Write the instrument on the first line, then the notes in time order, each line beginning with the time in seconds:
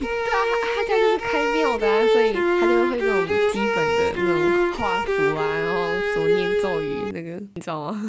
violin
0.02 A#4
0.88 A4
1.19 A#4
1.79 A4
2.34 F4
2.99 G4
3.27 G#4
3.54 A#4
4.15 F4
4.77 A#4
5.06 G4
5.36 G#4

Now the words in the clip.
对啊，他他家就是开庙的啊，所以他就会这种基本的那种画符啊，然后什么念咒语，那个你知道吗？